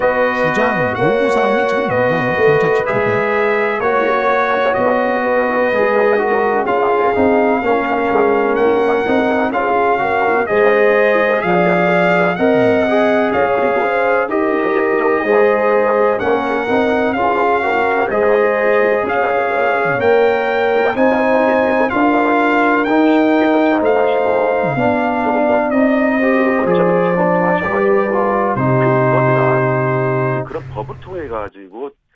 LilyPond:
<<
  \new Staff \with { instrumentName = "trumpet" } { \time 4/4 \tempo 4 = 63 dis''4 fis''4 dis''4 e''4 | cis''4 dis''2 f''4~ | f''4 fis''4 f''4 dis''4 | f''4 fis''4 f''4 dis''4~ |
dis''4 fis''4 f''4 dis''4 | f''4 g''4 gis''4 f''4 | g''4 f''2 dis''4 | d''2 c''2 | }
  \new Staff \with { instrumentName = "horn" } { \time 4/4 b'4 cis''4 b'2 | cis''4. b'4 ais'8 gis'4 | ais'2 gis'8 ais'8 c''4 | d''4 dis''4 cis''8 c''8 ais'4 |
c''4 ais'4 gis'8 ais'8 c''4 | cis''2 c''4 ais'4~ | ais'4 c''4 d''4. c''8~ | c''4 b'4 g'2 | }
  \new Staff \with { instrumentName = "trombone" } { \time 4/4 fis'2. gis'4 | fis'2 gis'8 fis'8 f'8 dis'8 | cis'4. dis'8 f'8 fis'8 gis'4~ | gis'4 ais'8 gis'4. g'4 |
gis'4 cis'8 dis'8 f'8 fis'8 gis'4~ | gis'4 ais'4 dis'4 f'4 | dis'2 d'4 dis'8 g'8 | gis'8 d'8 g'8 f'8 dis'2 | }
  \new Staff \with { instrumentName = "tuba" } { \time 4/4 b4 ais4 b8 a8 gis4 | ais4 b4 gis4 cis'8 c'8 | ais8 gis8 ais8 c'8 cis'4 gis4 | f4 c'4 cis'4 dis'4 |
gis4 ais8 c'8 cis'4 gis4 | cis'4 ais4 c'4 d'4 | dis'4 a4 b4 c'4 | f4 g4 c2 | }
>>